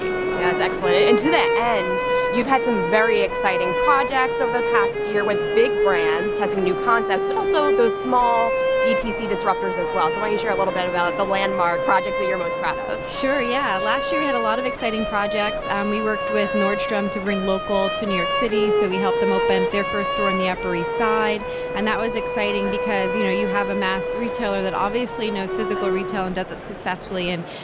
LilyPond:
\new Staff \with { instrumentName = "violin" } { \time 4/4 \tempo 4 = 73 fis'4 gis'8 ais'8 b'4 ais'4 | b'4 ais'4 gis'2 | g'2 c''4 ais'4~ | ais'4 c''2. |
cis''2 dis''4 cis''4~ | cis''4 dis''4 cis''8 gis'8 ais'4 | cis''4 ais'4 b'2~ | b'2~ b'8 ais'8 fis'4 | }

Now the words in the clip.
Yeah, that's excellent. And to that end, you've had some very exciting projects over the past year with big brands testing new concepts, but also those small DTC disruptors as well. So why don't you share a little bit about the landmark projects that you're most proud of? Sure, yeah. Last year we had a lot of exciting projects. Um, we worked with Nordstrom to bring local to New York City, so we helped them open their first store in the Upper East Side, and that was exciting because you know you have a mass retailer that obviously knows physical retail and does it successfully in